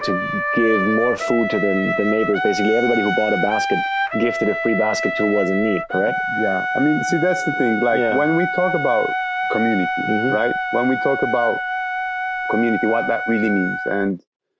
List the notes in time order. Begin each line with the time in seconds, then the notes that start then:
0.00 D5
1.19 E5
2.34 F#5
3.50 G5
4.11 E5
5.89 F#5